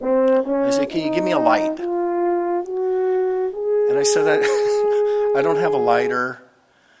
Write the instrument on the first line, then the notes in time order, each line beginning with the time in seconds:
horn
0.01 C4
0.44 C#4
0.91 D#4
1.78 F4
2.65 F#4
3.53 G#4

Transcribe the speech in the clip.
And they say, Can you give me a light? And I said, I, I don't have a lighter.